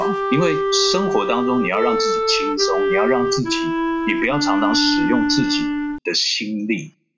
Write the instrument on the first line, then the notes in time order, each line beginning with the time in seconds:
clarinet
0.00 G4
1.73 A4
2.56 G4
3.42 E4
4.28 D4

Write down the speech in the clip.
哦，因为生活当中你要让自己轻松，你要让自己，你不要常常使用自己的心力